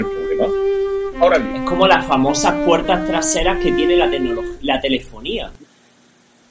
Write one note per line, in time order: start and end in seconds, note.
0.00 1.12 G4
1.12 2.25 C4
2.26 2.83 D4
2.83 3.40 D#4
3.42 4.55 F4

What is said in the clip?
el problema. Ahora bien. Es como las famosas puertas traseras que tiene la, la telefonía.